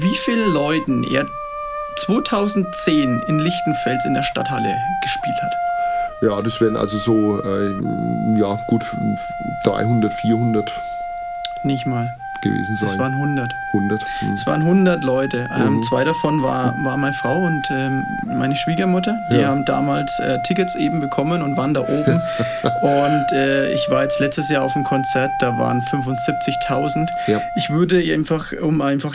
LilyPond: \new Staff \with { instrumentName = "flute" } { \time 4/4 \tempo 4 = 69 c''4 d''2 dis''4 | f''4 g''4 f''4 dis''4~ | dis''4 f''2.~ | f''2 g''2~ |
g''4. gis''8 ais''4 g''4~ | g''4 f''2.~ | f''4 e''4 f''4 d''4 | g''2 f''2 | }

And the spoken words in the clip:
wie vielen Leuten er 2010 in Lichtenfels in der Stadthalle gespielt hat. Ja, das wären also so, äh, ja, gut 300, 400. Nicht mal gewesen sein. Es waren 100. 100. Hm. Es waren 100 Leute. Ähm, mhm. Zwei davon war, war meine Frau und ähm, meine Schwiegermutter. Die ja. haben damals äh, Tickets eben bekommen und waren da oben. und äh, ich war jetzt letztes Jahr auf einem Konzert, da waren 75.000. Ja. Ich würde einfach, um einfach